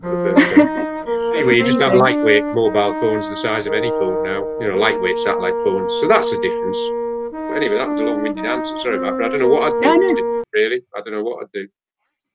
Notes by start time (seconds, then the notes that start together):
0.02 F3
0.54 D#4
1.05 A#3
1.57 C4
2.05 D4
2.63 D#4
3.64 D#3
4.71 A#3
7.31 D#4
7.83 D4
8.35 D#4
8.88 C4
9.40 A#3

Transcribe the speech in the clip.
for the first time. anyway, you just have lightweight mobile phones the size of any phone now, you know, lightweight satellite phones. So that's the difference. But anyway, that was a long winded answer. Sorry about but I don't know what I'd do. No, no. Really, I don't know what I'd do.